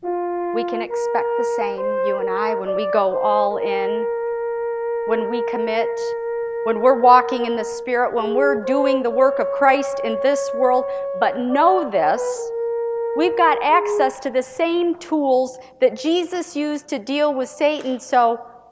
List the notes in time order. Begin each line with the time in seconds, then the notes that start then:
0.02 F4
0.89 A#4
1.76 C5
2.19 A#4
2.65 D5
3.10 C5
3.51 A#4
8.17 G#4
8.62 C5
9.07 C#5
11.48 D5
11.93 C#5
12.14 B4
12.35 A#4
13.69 G#4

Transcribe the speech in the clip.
We can expect the same, you and I, when we go all in, when we commit, when we're walking in the Spirit, when we're doing the work of Christ in this world. But know this we've got access to the same tools that Jesus used to deal with Satan, so